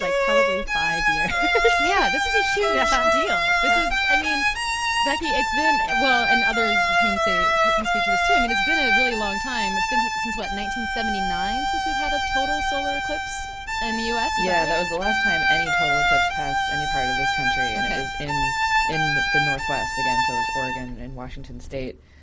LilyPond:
\new Staff \with { instrumentName = "violin" } { \time 4/4 \tempo 4 = 92 cis''4 gis''4 f''4 g''4 | e''4 f''4 g''8 gis''8 ais''4 | a''4 g''4 f''4 e''4 | f''4 g''4 a''2 |
g''1~ | g''4 a''2 g''4 | f''4 g''2. | a''4 g''4 a''2 | }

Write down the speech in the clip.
like probably five years. yeah, this is a huge Yeah. deal. This Yeah. is, I mean, Becky, it's been well, and others you can say can speak to this too. I mean, it's been a really long time. It's been since what 1979 since we've had a total solar eclipse in the U.S. Is yeah, that, right? that was the last time any total eclipse passed any part of this country, and Okay. it was in in the Northwest again. So it was Oregon and Washington State.